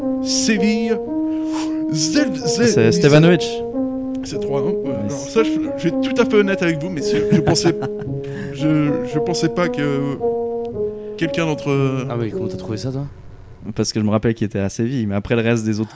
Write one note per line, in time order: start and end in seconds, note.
0.00 0.54 C4
0.56 1.07 A#3
1.07 2.14 D#4
2.16 2.41 C4
2.41 2.67 A#3
2.67 3.20 G#3
3.22 3.73 A#3
3.73 4.26 C4
4.33 4.83 G#3
4.83 5.35 C#4
5.35 5.62 D#4
5.64 5.89 C#4
5.89 6.42 C4
6.42 6.96 C#4
6.98 8.05 G#3
8.06 8.58 C#3
8.58 8.85 C#4
8.86 9.10 B3
9.10 9.62 A#3
9.62 10.16 B3
10.19 10.73 A#3
10.73 11.22 G#3
11.22 11.75 C#4
11.75 12.29 C#3
12.32 12.85 F#3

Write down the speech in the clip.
Séville, Zel- C'est Stevanovic. C'est 3-1. ouais. Ouais, Alors ça, je, je vais être tout à fait honnête avec vous, messieurs. Je pensais, je, je pensais pas que quelqu'un d'entre. Ah, mais comment t'as trouvé ça, toi? Parce que je me rappelle qu'il était à Séville, mais après le reste des autres